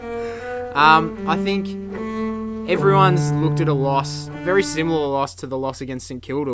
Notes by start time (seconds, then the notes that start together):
0.00 A#3
0.39 B3
0.80 A3
1.16 G3
1.96 A3
2.77 D3
4.32 D4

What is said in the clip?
um, I think everyone's looked at a loss, a very similar loss to the loss against St Kilda,